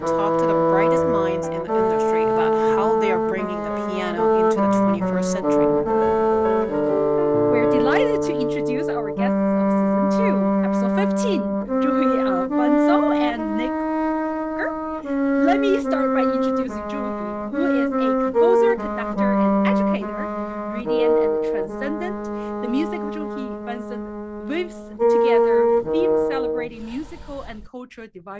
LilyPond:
\new Staff \with { instrumentName = "bassoon" } { \time 4/4 \tempo 4 = 72 e2 a2 | gis4 a8 g8 fis8 d8 a4 | d2. g4~ | g2 c'4 d'4 |
dis'2 cis'4 c'4 | gis4 cis'8 c'8 ais8 gis8 g4 | gis4 dis4 gis2~ | gis2 ais4 dis4 | }